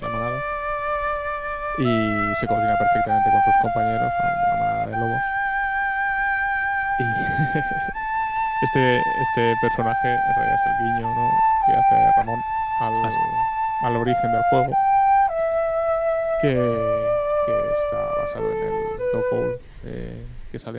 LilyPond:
\new Staff \with { instrumentName = "flute" } { \time 4/4 \tempo 4 = 98 d''2. e''4 | f''4 g''4 f''2 | g''1~ | g''4 a''2. |
g''2 a''4 g''4 | a''2. f''4 | g''4 e''2 d''4~ | d''2 a'4 b'4 | }